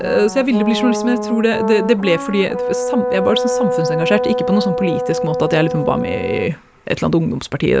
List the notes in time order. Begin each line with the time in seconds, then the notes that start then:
0.00 F#3
0.49 G#3
1.49 A3
1.99 C#4
2.50 B3